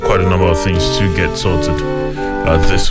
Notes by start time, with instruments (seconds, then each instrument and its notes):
0.00 tuba G3, horn A#3, clarinet A4, flute A#4
0.36 horn D4, clarinet G4
0.69 tuba C3, horn D#4, flute A4
1.08 horn A3
1.42 tuba D3, horn D4, clarinet F#4
1.79 horn C4
2.13 tuba G3, horn B3, clarinet D4, flute G4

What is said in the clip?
quite a number of things to get sorted this